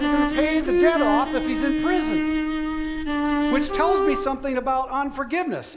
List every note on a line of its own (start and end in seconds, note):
0.00 0.30 D4
0.30 0.61 D#4
0.66 0.94 F4
0.94 1.24 D4
1.25 3.06 D#4
3.06 3.66 D4
3.69 4.29 G4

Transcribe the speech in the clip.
is he going to pay the debt off if he's in prison? Which tells me something about unforgiveness.